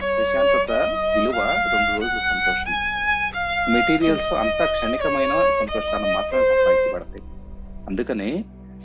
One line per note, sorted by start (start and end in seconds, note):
0.00 0.67 C#5
0.67 1.32 D#5
1.32 1.99 F5
2.00 2.65 F#5
2.65 3.32 G#5
3.33 4.00 F5
4.01 5.00 D#5
5.00 5.66 C#5
5.68 6.31 D#5
6.31 6.97 C5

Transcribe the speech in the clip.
ప్రశాంతత విలువ రెండు రోజుల సంతోషం. మెటీరియల్స్ అంతా క్షణికమైన సంతోషాన్ని మాత్రమే సంపాదించబడతాయి. అందుకనే